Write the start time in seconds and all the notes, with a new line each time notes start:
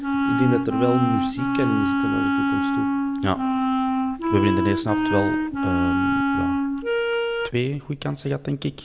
0.00 C#4
0.66 C4
1.33 C#4
3.34 C4
4.18 E4
4.82 D#4
5.51 C#4
6.82 A#4